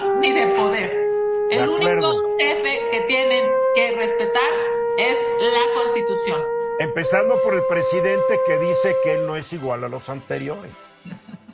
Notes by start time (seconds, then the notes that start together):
0.00 G4
0.79 G#4
2.72 A#4
3.10 C5
3.87 A#4
7.00 C5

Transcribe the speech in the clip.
ni de poder. El único jefe que tienen que respetar es la Constitución. Empezando por el presidente que dice que él no es igual a los anteriores.